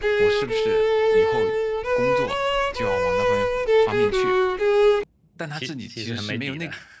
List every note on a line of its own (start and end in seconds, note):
0.01 0.47 G#4
0.48 1.83 A4
1.83 2.27 B4
2.27 2.73 C#5
2.75 3.66 B4
3.66 3.88 A4
3.90 4.12 G#4
4.12 4.58 F#4
4.58 5.03 G#4